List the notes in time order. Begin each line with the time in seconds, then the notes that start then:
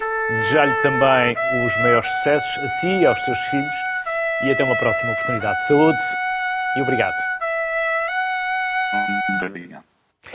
0.00 A4
1.35 E5
2.03 F#5
4.04 E5
5.40 F#5
7.40 E5
8.08 F#5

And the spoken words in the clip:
Desejar-lhe também os maiores sucessos a si e aos seus filhos e até uma próxima oportunidade. Saúde e obrigado. Obrigado.